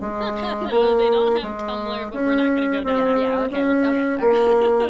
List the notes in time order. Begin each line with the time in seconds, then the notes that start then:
0.00 G#3
0.70 A#3
1.42 G#3
2.12 C#4
2.83 C4
3.50 C#4
4.20 A#3